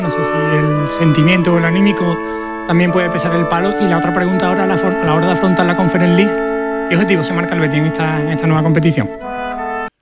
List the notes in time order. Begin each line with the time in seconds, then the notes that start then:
0.00 D3 F#4 A4 D5
0.68 G#3 B4
0.75 E4
1.41 A3 A4 C#5
2.84 F3 A3 D5
3.18 E3
3.54 D3 D4 F#5
4.23 A3 C#4 E5
9.18 G#3 B3 B4
9.57 A4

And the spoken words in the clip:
No sé si el sentimiento o el anímico también puede pesar el palo. Y la otra pregunta ahora a la, hora de afrontar la Conference League. ¿Qué objetivo se marca el Betis en esta nueva competición?